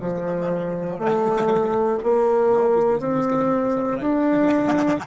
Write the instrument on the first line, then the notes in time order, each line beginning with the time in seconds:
bassoon
0.00 F3
0.98 A3
2.03 A#3
3.00 C4
4.00 D4